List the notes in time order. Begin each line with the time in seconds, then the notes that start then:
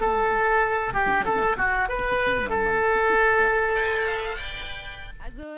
0.00 A4
0.93 G4
1.24 A4
1.57 F#4
1.88 B4
2.49 A4